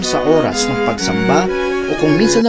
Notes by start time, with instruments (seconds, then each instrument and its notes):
0.00 viola B3, cello B3, violin F#4 D#5
0.28 cello A#3
0.50 cello G#3, violin G#4 F5
0.97 cello F#3, viola C#4, violin A#4 F#5
1.25 viola F#4
1.47 cello C#4, violin B4 G#5
1.71 violin C#5
1.87 violin D#5
1.96 cello C#3, viola F4, violin C#5
2.20 violin B4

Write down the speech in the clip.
sa oras ng pagsamba o kung minsan